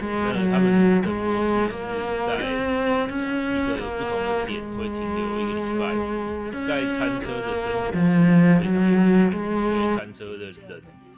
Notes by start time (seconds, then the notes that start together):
0.00 G#3
0.34 F#3
1.05 G#3
1.70 A#3
2.41 C4
3.09 C#4
3.78 A#3
4.48 G#3
6.52 C#4
7.24 A#3
7.93 F3
8.62 F#3
9.32 G#3